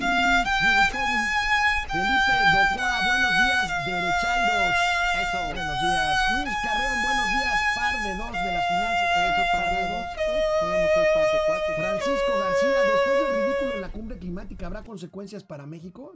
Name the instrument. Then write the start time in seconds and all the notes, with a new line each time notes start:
violin
0.00 F5
0.44 G5
0.92 G#5
1.88 G5
2.77 F#5
3.68 F5
5.56 F#5
6.44 G#5
8.33 F5
10.16 D#5
12.00 C#5